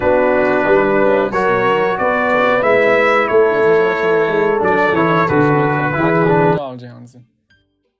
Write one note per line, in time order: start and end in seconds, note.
0.00 0.66 B3
0.00 1.31 D4
0.00 0.65 F#4
0.00 1.31 B4
0.65 1.31 G3
0.65 1.31 B4
1.31 1.97 F#3
1.31 2.61 F#4
1.31 1.98 A#4
1.31 1.97 C#5
1.98 2.62 B3
1.98 3.30 B4
1.98 2.62 D5
2.61 3.28 G#3
2.61 4.58 E4
2.61 3.27 E5
3.27 4.28 A3
3.27 5.94 A4
3.27 4.59 C#5
4.28 4.61 G#3
4.58 4.92 F#3
4.58 4.91 D4
4.58 4.95 D5
4.92 5.25 E3
4.92 5.28 E4
4.92 5.28 C#5
5.28 5.95 D3
5.28 5.92 F#4
5.28 6.58 B4
5.92 6.58 E3
5.92 6.25 E4
5.92 6.58 G#4
6.27 6.58 D4